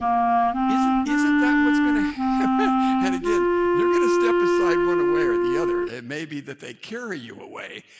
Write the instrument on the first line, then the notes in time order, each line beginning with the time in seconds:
clarinet
0.00 A#3
0.53 C4
1.05 D4
2.15 C4
3.21 F4